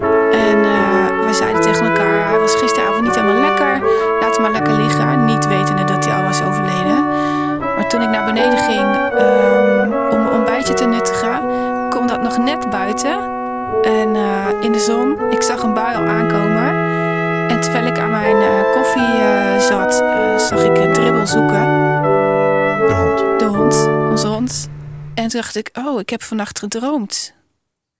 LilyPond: <<
  \new Staff \with { instrumentName = "trumpet" } { \time 4/4 \tempo 4 = 79 a'2 b'4 cis''4 | d''4 cis''4 d''2~ | d''2 e''8 fis''8 g''4 | fis''4 e''2 dis''4~ |
dis''1~ | dis''4 e''2. | a''4 g''4 fis''4 e''4 | fis''4 e''2 d''4 | }
  \new Staff \with { instrumentName = "horn" } { \time 4/4 e'4 fis'8 a'4 gis'8 a'4~ | a'1~ | a'2. b'8 cis''8 | d''4 cis''8 b'8 ais'4 b'4~ |
b'1~ | b'1 | c''4 b'4. a'8 g'4 | fis'4 b'4 a'8 g'8 fis'4 | }
  \new Staff \with { instrumentName = "trombone" } { \time 4/4 cis'2 e'2 | fis'4 g'16 e'8. fis'2~ | fis'2 e'4 d'8 cis'8 | b4 cis'4 fis'2~ |
fis'2. gis'4 | a'8 fis'8 gis'2. | e'2 dis'4 b8 cis'8 | d'2 cis'4 a4 | }
  \new Staff \with { instrumentName = "tuba" } { \time 4/4 a8 gis8 fis4 e4 a4 | fis16 g8. a4 d2~ | d4 d'4 cis'4 b4 | ais2 fis4 b4~ |
b2 a4 gis4 | b4 e2. | a4 b2 e4 | d4 g4 a4 d4 | }
>>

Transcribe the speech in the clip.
En eh wij zeiden tegen elkaar, hij was gisteravond niet helemaal lekker. Laat hem maar lekker liggen. Niet wetende dat hij al was overleden. Maar toen ik naar beneden ging ehm, om mijn ontbijtje te nuttigen... kon dat nog net buiten. En eh, in de zon. Ik zag een bui al aankomen. En terwijl ik aan mijn koffie zat, zag ik Dribbel zoeken. De hond. De hond, onze hond. En toen dacht ik, oh, ik heb vannacht gedroomd.